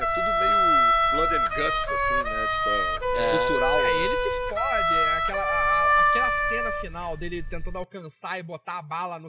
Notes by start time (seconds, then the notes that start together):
0.00 E5
1.49 D#5
1.86 C#5
2.23 D#5
3.01 B4
4.55 E5
5.32 D5